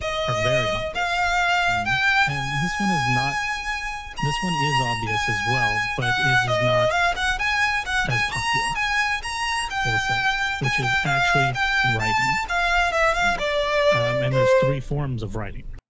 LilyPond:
\new Staff \with { instrumentName = "violin" } { \time 4/4 \tempo 4 = 130 dis''2 f''2 | g''4 gis''2.~ | gis''4 ais''2 gis''4~ | gis''4 fis''4 dis''4 f''8 fis''8 |
gis''4 fis''8 gis''8 ais''4 gis''4 | ais''4 g''2 gis''8 g''8 | f''4 g''4 a''4 f''4 | e''8 f''8 d''2 c''4 | }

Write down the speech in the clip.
are very obvious Mhm. and this one is not this one is obvious as well but it is not as popular we'll say which is actually writing Mm. um, and there's three forms of writing